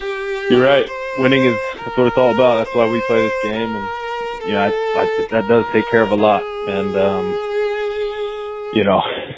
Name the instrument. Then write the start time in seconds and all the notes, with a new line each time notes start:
violin
0.00 G4
0.86 C5
1.76 A#4
2.64 C5
3.54 A#4
4.40 A4
5.29 A#4
6.17 G#4